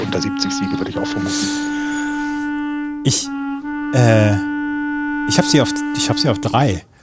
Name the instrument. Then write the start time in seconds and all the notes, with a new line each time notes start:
clarinet
0.00 C#4
0.91 D4
3.19 C#4
3.61 D4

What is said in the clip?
unter 70 Siege würde ich auch vermuten. Ich, äh, ich habe sie auf, ich habe sie auf drei,